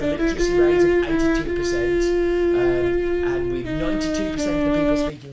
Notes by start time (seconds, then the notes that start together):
0.00 D4
0.18 E4
0.37 F4
1.07 E4
1.46 F4
3.64 D#4
4.37 D4